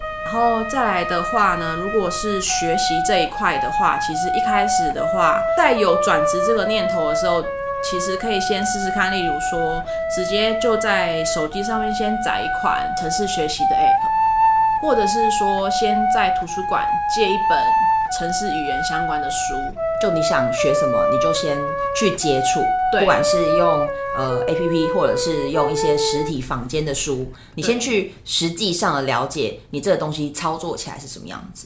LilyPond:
\new Staff \with { instrumentName = "flute" } { \time 4/4 \tempo 4 = 73 dis''2. fis''4 | gis''4 fis''4 e''4 d''4 | e''4 cis''4 fis''2 | e''2 fis''2~ |
fis''8 g''8 a''4 gis''4 fis''4 | gis''4 a''4 fis''2 | e''4 d''4 cis''4 fis''4 | d''4 cis''8 b'4. a'4 | }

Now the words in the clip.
然后再来的话呢，如果是学习这一块的话，其实一开始的话，在有转职这个念头的时候，其实可以先试试看，例如说，直接就在手机上面先载一款城市学习的 App，或者是说，先在图书馆借一本城市语言相关的书。就你想学什么，你就先去接触，不管是用呃 A P P 或者是用一些实体坊间的书，你先去实际上的了解你这个东西操作起来是什么样子。